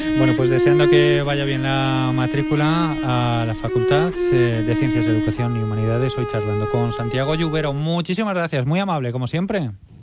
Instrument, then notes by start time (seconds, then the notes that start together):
viola
0.00 D#4
0.38 F4
1.25 D#4
3.67 F#4
4.14 F4
4.51 D#4
5.37 G#4